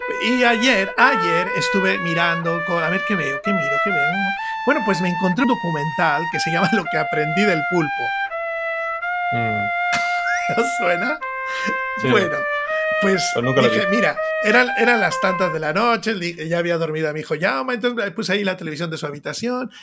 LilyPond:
\new Staff \with { instrumentName = "trumpet" } { \time 4/4 \tempo 4 = 123 b'2 a'4 b'4 | cis''4 d''2 e''4 | f''8 g''8 a''2 ais''4~ | ais''4 g''4 f''2 |
g''4 e''4. f''4.~ | f''2. c''4~ | c''4 d''4 dis''4 f''8 dis''8 | d''4 dis''4 g''4 c''4 | }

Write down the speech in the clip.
Y ayer, ayer estuve mirando, a ver qué veo, qué miro, qué veo. Bueno, pues me encontré un documental que se llama Lo que aprendí del pulpo. Mm. ¿Os suena? Bueno, pues, dije, mira, eran, eran las tantas de la noche, ya había dormido a mi hijo llama, entonces puse ahí la televisión de su habitación,